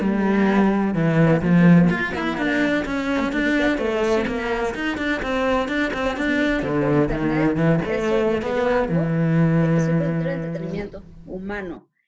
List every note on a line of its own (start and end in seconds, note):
0.00 0.94 G3
0.94 1.41 E3
1.42 1.89 F3
1.89 2.13 F4
2.14 2.37 E4
2.37 2.85 D4
2.85 3.32 C#4
3.32 3.78 D4
3.78 4.25 A3
4.27 4.74 A#3
4.74 4.97 D#4
4.97 5.21 D4
5.22 5.68 C4
5.68 5.91 D4
5.93 6.16 C4
6.16 6.62 D4
6.62 7.09 D3
7.09 7.56 D#3
7.56 7.80 E3
7.85 8.41 A3
8.41 8.88 B3
8.88 10.77 E3